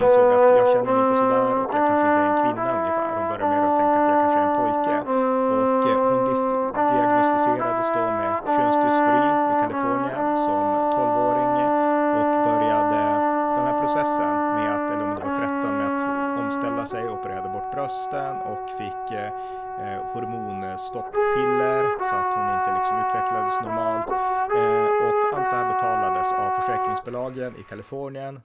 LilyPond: \new Staff \with { instrumentName = "trombone" } { \time 4/4 \tempo 4 = 71 b4 c'4 d'4 e'4 | d'2 c'2 | d'4 e'4 d'4. cis'8 | d'1~ |
d'2 cis'2 | fis'1~ | fis'4 gis'4 fis'2 | e'8 fis'8 gis'4 fis'2 | }